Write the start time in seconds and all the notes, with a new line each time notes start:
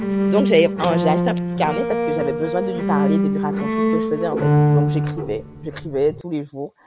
0.00 G3
0.83 F3
1.63 A#3
2.78 G3
3.59 A3
4.40 D3